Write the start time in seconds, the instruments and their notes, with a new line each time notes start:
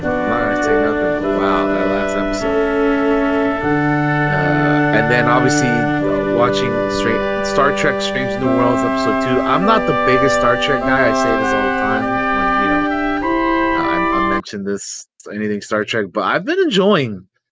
0.00 tuba B3, cello D4, oboe F#4, clarinet D5
0.62 tuba A3
1.19 tuba G3, oboe B4, clarinet E5
2.40 tuba A3, cello C#4, oboe A4
3.60 tuba D3, cello D4, clarinet F#5
6.00 tuba G3, oboe B4, clarinet D5
7.21 cello G4
8.41 tuba C4, oboe C5, clarinet E5
9.60 tuba B3, oboe D5, clarinet D5
10.80 tuba C4, oboe C5, clarinet E5
11.40 clarinet F#5
12.00 oboe D5, clarinet G5
12.62 tuba D4
12.89 oboe E5
13.21 tuba E4, oboe C5, clarinet B5
13.82 oboe D5
14.11 clarinet C6